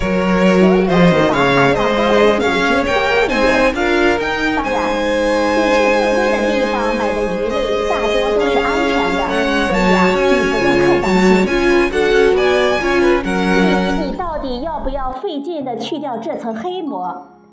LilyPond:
<<
  \new Staff \with { instrumentName = "violin" } { \time 4/4 \tempo 4 = 136 cis''2 dis''4 f''4 | dis''4. f''4 g''4 gis''8~ | gis''8 f''4 g''4 gis''4.~ | gis''1~ |
gis''4 dis''2 f''4~ | f''4 fis''4 a''4 gis''4~ | gis''4 a''4 gis''4 fis''4 | gis''2 fis''2 | }
  \new Staff \with { instrumentName = "violin" } { \time 4/4 ais'2 c''4 cis''4 | c''4. cis''2 c''8~ | c''8 ais'2 c''4.~ | c''1~ |
c''2. cis''4~ | cis''1~ | cis''2~ cis''8 b'8 a'4 | d''4 cis''8 b'8 ais'2 | }
  \new Staff \with { instrumentName = "viola" } { \time 4/4 fis'2. gis'4~ | gis'2~ gis'8 ais'4 dis'8~ | dis'8 f'4 dis'2~ dis'8~ | dis'1~ |
dis'4 gis'2.~ | gis'4 cis'4 fis'2 | f'4 fis'4 f'4 fis'4~ | fis'4 f'4 cis'2 | }
  \new Staff \with { instrumentName = "cello" } { \time 4/4 fis2 f8 dis8 cis4 | gis4. cis'4 ais4 c'8~ | c'8 d'4 dis'4 gis4.~ | gis1~ |
gis2. cis'4~ | cis'4 a8 gis8 fis4 cis'4 | cis4 fis4 cis'4 d'8 cis'8 | b4 cis'4 fis2 | }
>>